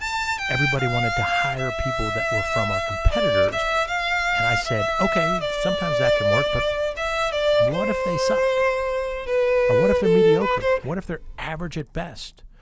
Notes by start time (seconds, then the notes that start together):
0.00 A5
0.38 G5
0.78 F5
1.58 E5
3.11 D5
3.52 E5
3.87 F5
4.65 E5
5.40 D5
6.96 E5
7.31 D5
7.72 C5
9.26 B4
10.03 A4
10.41 B4
10.60 C5